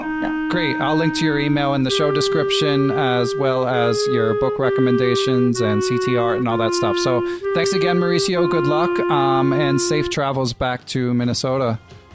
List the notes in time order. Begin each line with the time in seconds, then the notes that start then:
0.00 D#4
1.86 G4
3.69 G#4
4.59 G4
5.52 F#4
6.46 F4
7.40 G4
8.32 F4